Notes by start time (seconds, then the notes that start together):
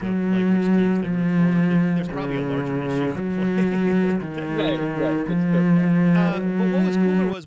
0.00 F#3
1.03 F3
2.12 C#3
3.15 F#3
4.21 D#3
5.27 F3
6.32 F#3